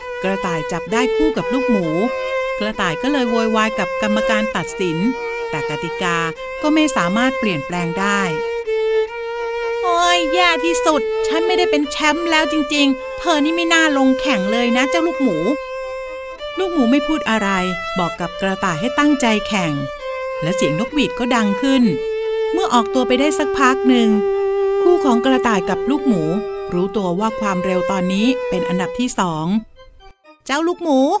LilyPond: \new Staff \with { instrumentName = "violin" } { \time 4/4 \tempo 4 = 66 b'4 a'8 b'8 c''4 b'4 | c''4 ais'2 c''4~ | c''8 ais'4 a'8 ais'4 c''8 b'8 | a'4 d''4 c''2~ |
c''2 d''4 e''4 | d''2 c''4 b'4 | a'4 g'2.~ | g'2 c''4 b'4 | }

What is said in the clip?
กระต่ายจับได้คู่กับลูกหมูกระต่ายก็เลยโวยวายกับกรรมการตัดสินแต่กติกาก็ไม่สามารถเปลี่ยนแปลงได้โอ้ยแย่ที่สุด ฉันไม่ได้เป็นแชมป์แล้วจริง ๆ เธอนี่ไม่น่าลงแข่งเลยนะเจ้าลูกหมูลูกหมูไม่พูดอะไรบอกกับกระต่ายให้ตั้งใจแข่งและเสียงนกหวีดก็ดังขึ้นเมื่อออกตัวไปได้สักพักหนึ่งคู่ของกระต่ายกับลูกหมูรู้ตัวว่าความเร็วตอนนี้เป็นอันดับที่สองเจ้าลูกหมู